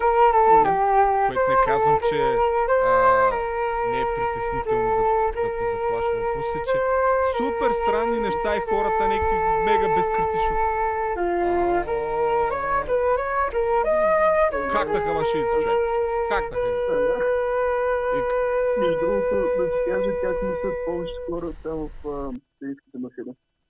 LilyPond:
\new Staff \with { instrumentName = "flute" } { \time 4/4 \tempo 4 = 90 ais'8 a'8 g'4 c''8 a'8 ais'4 | c''4 ais'2 a'4 | ais'2 c''4 ais'4~ | ais'4 a'2.~ |
a'8. f'4 ais'4 cis''8 b'8 cis''16~ | cis''16 ais'8 dis''4 cis''8 gis'8 ais'4~ ais'16~ | ais'8. b'2.~ b'16~ | b'1 | }